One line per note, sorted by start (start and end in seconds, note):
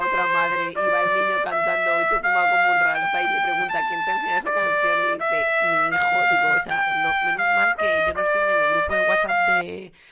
0.00 0.73 C5
0.75 1.49 D5
1.50 2.22 E5
2.22 2.95 F5
2.95 3.69 G5
3.69 4.43 A5
4.45 5.19 D5
5.19 5.91 E5
5.91 6.65 F5
6.69 7.37 G5
7.37 7.74 F5
7.77 8.14 D#5
8.15 8.89 D5
8.89 9.26 D#5
9.28 9.61 F5